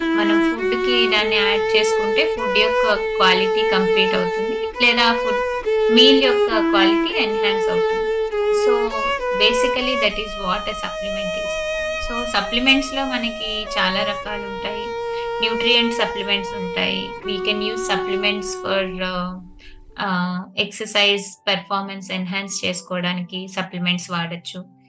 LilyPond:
\new Staff \with { instrumentName = "violin" } { \time 4/4 \tempo 4 = 101 e'4 fis'4 a'2 | b'4 a'2. | b'4. a'4 gis'8 e'4 | a'2 gis'4 cis''8 b'8~ |
b'8 cis''8 dis''2.~ | dis''2. cis''4 | ais'1~ | ais'4 fis'2. | }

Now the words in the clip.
మనం ఫుడ్కి దాన్ని యాడ్ చేసుకుంటే ఫుడ్ యొక్క క్వాలిటీ కంప్లీట్ అవుతుంది లేదా ఫుడ్ మీల్ యొక్క క్వాలిటీ ఎన్హాన్స్ అవుతుంది. So basically that is what a supplement is. So సప్లిమెంట్స్లో మనకి చాలా రకాలు ఉంటాయి. న్యూట్రియంట్ సప్లిమెంట్స్ ఉంటాయి. We can use supplements for exercise performance enhance చేసుకోవడానికి సప్లిమెంట్స్ వాడచ్చు.